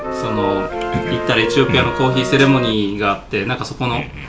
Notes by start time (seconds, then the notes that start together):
0.00 C4 F#4 A4 D#5
0.33 A#3 A#4
0.67 A3 F4 C5 F5
1.03 D#5
1.37 A#3 A#4 C#5
1.74 G#3
2.04 F#3 F#4 D#5
2.39 C5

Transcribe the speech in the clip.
その行ったらエチオピアのコーヒーセレモニーがあってなんかそこの